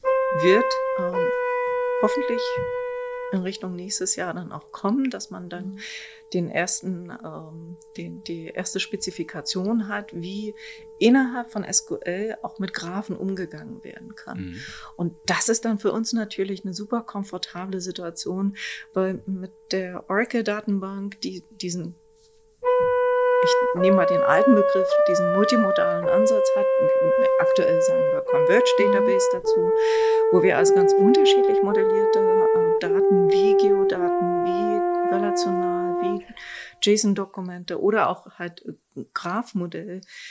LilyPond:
\new Staff \with { instrumentName = "horn" } { \time 4/4 \tempo 4 = 53 c''4 b'2 a'4~ | a'1~ | a'1~ | a'1~ |
a'1 | b'4 cis''4 d''4 c''4~ | c''4 b'4 a'4 g'4 | a'4 g'4 f'2 | }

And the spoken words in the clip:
wird ähm, hoffentlich in Richtung nächstes Jahr dann auch kommen, dass man dann mhm. den ersten, ähm, den, die erste Spezifikation hat, wie innerhalb von SQL auch mit Graphen umgegangen werden kann. Mhm. Und das ist dann für uns natürlich eine super komfortable Situation, weil mit der Oracle-Datenbank, die diesen ich nehme mal den alten Begriff, diesen multimodalen Ansatz hat. Aktuell sagen wir Converge mhm. Database mhm. dazu, wo wir also ganz unterschiedlich modellierte äh, Daten wie Geodaten, wie relational, wie JSON-Dokumente oder auch halt äh, Graphmodell